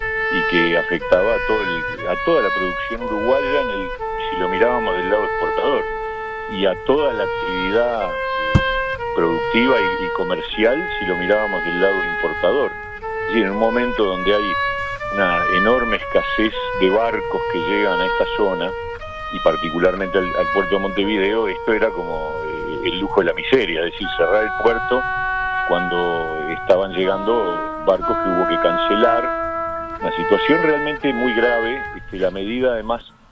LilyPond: \new Staff \with { instrumentName = "oboe" } { \time 4/4 \tempo 4 = 60 a'4 b'4 cis''4 b'4 | a'2. ais'4 | c''4 ais'4. gis'4.~ | gis'4 a'8 b'8 cis''4 d''4 |
cis''8 b'8 ais'2 dis''4 | cis''4 ais'2. | fis'2. dis'4 | e'2 a'4 gis'4 | }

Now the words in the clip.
y que afectaba a, todo a toda la producción uruguaya, en el, si lo mirábamos del lado exportador, y a toda la actividad eh, productiva y, comercial si lo mirábamos del lado importador. Y en un momento donde hay una enorme escasez de barcos que llegan a esta zona, y particularmente al, puerto de Montevideo, esto era como eh, el lujo de la miseria, es decir, cerrar el puerto cuando estaban llegando barcos que hubo que cancelar. Una situación realmente muy grave. Este, la medida, además,